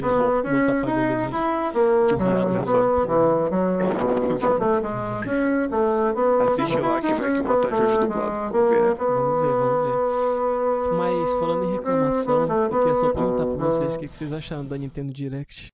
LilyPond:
\new Staff \with { instrumentName = "bassoon" } { \time 4/4 \tempo 4 = 137 b4 cis'4 dis'4 e'4 | ais4 fis4 b4 e4 | fis4 b,4 b8 a8 gis4 | cis'4 a4 b4 e'16 e16 e'8 |
dis'8 cis'8 b8 a4 gis4 ais8~ | ais8 b2.~ b8~ | b2. c'4 | b8 a8 b4 b,4 e4 | }